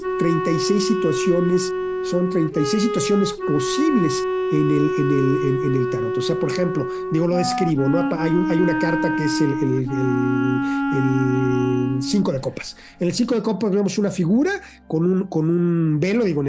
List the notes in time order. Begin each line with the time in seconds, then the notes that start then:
0.00 F#4
2.51 G#4
3.37 F#4
7.29 B3
7.73 C#4
8.14 D#4
9.84 C#4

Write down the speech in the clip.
36 situaciones son 36 situaciones posibles en el, en el, en, el tarot. O sea, por ejemplo, digo, lo describo, ¿no? Hay, un, hay una carta que es el, el, el, cinco de copas. En el cinco de copas vemos una figura con un, con un velo, digo, en